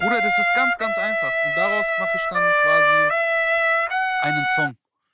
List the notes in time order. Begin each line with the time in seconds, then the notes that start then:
0.00 F5
0.79 E5
2.34 D5
3.10 E5
3.90 F#5